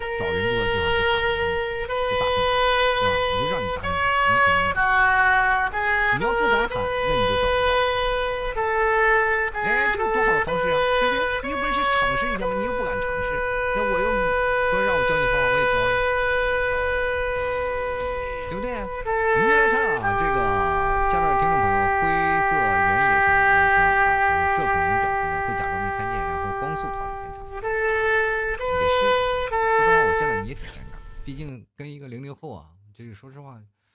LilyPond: \new Staff \with { instrumentName = "oboe" } { \time 4/4 \tempo 4 = 63 ais'2 b'2 | cis''4 fis'4 gis'8 ais'8 b'4~ | b'4 a'4 gis'8 a'8 b'4 | cis''4 b'2.~ |
b'1 | a'4 g'2.~ | g'1~ | g'4 a'4 b'4 a'4 | }